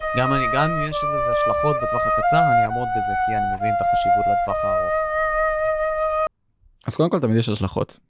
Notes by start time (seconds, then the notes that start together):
0.00 D#5
0.90 D5
1.79 D#5
2.22 F5
2.67 F#5
3.59 F5
4.48 D#5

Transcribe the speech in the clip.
גם, אני, גם אם יש לזה השלכות בטווח הקצר, אני אעמוד בזה, כי אני מבין את החשיבות לטווח הארוך. אז קודם כל תמיד יש השלכות.